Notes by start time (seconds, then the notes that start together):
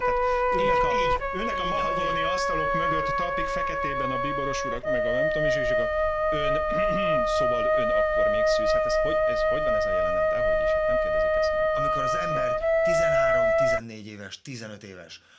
0.00 B4
1.19 C#5
4.82 D#5
12.60 E5